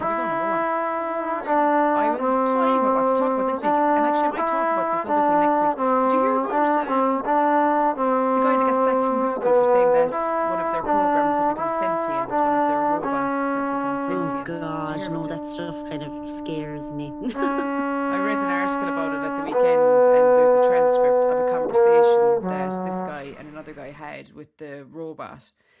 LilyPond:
\new Staff \with { instrumentName = "trombone" } { \time 4/4 \tempo 4 = 83 e'2 d'4 c'4~ | c'4 d'4 e'4 d'4 | c'4 d'8 c'8 d'4 c'4~ | c'4 b4 e'4 d'4 |
e'4 d'4 cis'2 | d'1 | cis'2. b4~ | b2 ais4 fis4 | }